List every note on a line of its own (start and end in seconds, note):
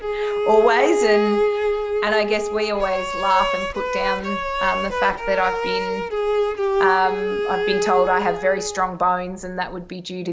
0.00 2.80 G#4
2.80 3.74 C#5
3.74 4.21 B4
4.24 4.90 C#5
4.90 5.13 B4
5.17 6.10 A#4
6.10 6.57 G#4
6.57 7.03 G4
7.03 8.90 G#4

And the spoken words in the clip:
always, and and I guess we always laugh and put down um, the fact that I've been um, I've been told I have very strong bones, and that would be due to